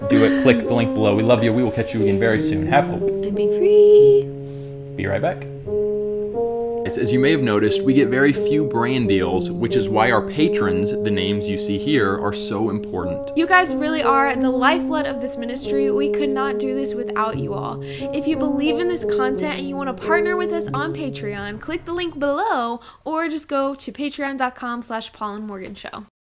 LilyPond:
\new Staff \with { instrumentName = "tuba" } { \time 4/4 \tempo 4 = 90 cis'4 c'4 cis'4 g8 dis8 | f8 g8 gis4 cis2~ | cis8 gis4 ais4 gis4 g8~ | g8 gis4 g8 f8 g4 gis8~ |
gis2.~ gis8 cis'8~ | cis'8 c'8 ais8 c'4 cis'4 gis8~ | gis2 cis4 cis'8 c'8 | ais8 gis8 fis4 gis4 cis4 | }